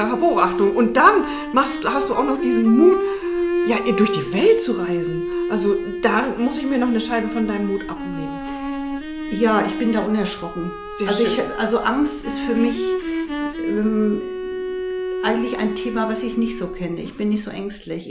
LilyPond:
\new Staff \with { instrumentName = "viola" } { \time 4/4 \tempo 4 = 113 f'2 d'4 dis'8 g'8 | gis'8 f'8 g'4 f'4 g'4 | f'1 | dis'2. cis'4~ |
cis'4 dis'2 gis'4~ | gis'2. cis'4 | fis'8 e'8 d'8 e'8 fis'2~ | fis'1 | }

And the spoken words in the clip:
habe Hochachtung. Und dann machst, hast du auch noch diesen Mut, ja, durch die Welt zu reisen. Also da muss ich mir noch eine Scheibe von deinem Mut abnehmen. Ja, ich bin da unerschrocken. Sehr also, schön. Ich, also Angst ist für mich ähm, eigentlich ein Thema, was ich nicht so kenne. Ich bin nicht so ängstlich.